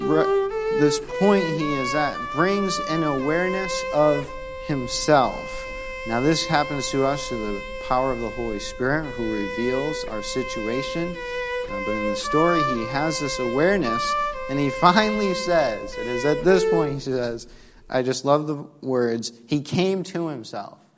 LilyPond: \new Staff \with { instrumentName = "viola" } { \time 4/4 \tempo 4 = 113 g'4 a'4 b'4 cis''4 | d''2 c''4. b'8 | c''1~ | c''1~ |
c''4 b'2 c''4~ | c''4 b'4 c''4 d''4 | c''2 d''4 c''4~ | c''2 b'4 a'4 | }